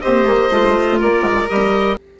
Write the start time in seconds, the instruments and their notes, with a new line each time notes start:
0.00 bassoon C4, clarinet G4, violin C5, oboe D#5
0.25 bassoon A#3
0.50 bassoon A3, clarinet F4
0.97 bassoon A#3, violin A#4, oboe D5
1.23 bassoon G#3
1.47 bassoon G3, clarinet G4, oboe D#5